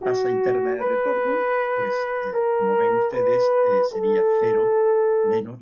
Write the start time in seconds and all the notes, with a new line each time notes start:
0.01 F#4
0.79 B4
2.33 A#4
3.13 B4
3.91 A4